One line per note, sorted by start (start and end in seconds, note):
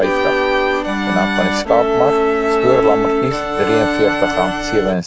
0.00 0.84 B3
0.00 1.64 D4
0.00 0.82 G4
0.00 0.84 G5
0.84 1.64 G3
0.84 1.65 D5
0.84 1.66 F#5
1.64 3.28 A3
1.64 3.30 C#4
1.64 4.93 A4
1.64 3.30 E5
3.28 4.93 D3
3.28 4.93 D4
3.28 4.93 F#5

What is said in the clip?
en dan van die skaapmark stoorlammetjies R43.77